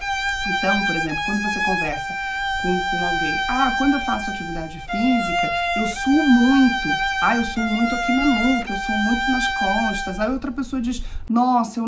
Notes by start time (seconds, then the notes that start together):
0.00 G5
1.08 G#5
1.92 G5
4.87 F5
5.94 G5
7.56 F5
8.66 G5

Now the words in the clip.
Então, por exemplo, quando você conversa com, com alguém, ah, quando eu faço atividade física, eu suo muito, ah, eu suo muito aqui na nuca, eu suo muito nas costas, aí outra pessoa diz, nossa, eu